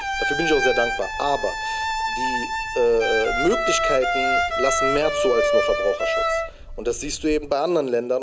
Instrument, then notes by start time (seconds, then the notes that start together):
violin
0.00 G5
1.01 A5
2.99 G5
3.24 F5
3.50 E5
4.00 F5
4.50 E5
5.00 D5
5.99 E5